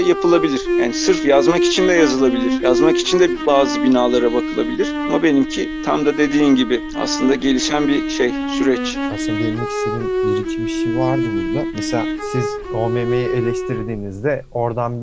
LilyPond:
\new Staff \with { instrumentName = "viola" } { \time 4/4 \tempo 4 = 138 g'4. f'8 dis'4 f'4 | dis'8 d'8 c'4 f'4 fis'8 f'16 dis'16 | d'4 dis'2 d'4 | dis'1 |
d'4 dis'2 cis'4 | b8 cis'8 dis'4 gis'4 fis'4 | e'2. dis'4 | gis'4 fis'2. | }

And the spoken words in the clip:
yapılabilir. Yani sırf yazmak için de yazılabilir. Yazmak için de bazı binalara bakılabilir. Ama benimki tam da dediğin gibi aslında gelişen bir şey, süreç. Aslında değinmek istediğim bir iki bir şey vardı burada. Mesela siz OMM'yi eleştirdiğinizde oradan